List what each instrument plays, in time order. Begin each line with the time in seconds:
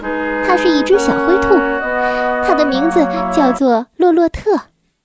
0.00 bassoon G#3, clarinet D#4, oboe G#4, flute B4
0.90 bassoon A#3, clarinet C#4, oboe F#4, flute C#5
1.79 bassoon B3, clarinet B3, flute D#5
2.67 bassoon F#3, clarinet A#3, flute C#5
3.14 oboe E4